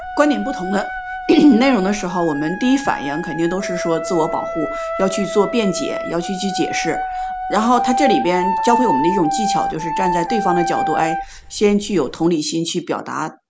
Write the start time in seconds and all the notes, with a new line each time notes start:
0.00 F#5
2.06 G#5
3.57 E5
6.18 F#5
7.72 G5
8.23 A5
9.22 G5
9.77 A5
10.26 G5